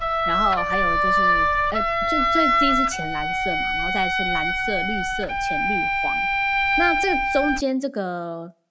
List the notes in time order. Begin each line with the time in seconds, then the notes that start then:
0.00 E5
0.56 D5
1.73 E5
2.90 F#5
5.28 G5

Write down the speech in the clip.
然后还有就是呃，最最低是浅蓝色嘛，然后再是蓝色、绿色、浅绿、黄。那这个中间这个